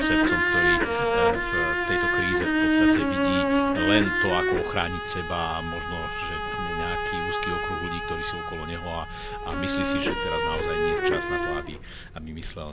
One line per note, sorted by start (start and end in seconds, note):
0.00 0.27 D#4
0.28 0.81 F4
0.84 1.34 A#3
1.34 2.41 F4
2.43 2.96 D#4
2.97 3.75 C#4
3.75 4.02 D#4
4.03 4.29 F4
4.29 4.56 F#4
4.58 9.52 G#4
9.52 10.06 C#4
10.10 10.59 A#4
10.59 10.98 G#4
10.98 11.11 F#4
11.14 11.68 F4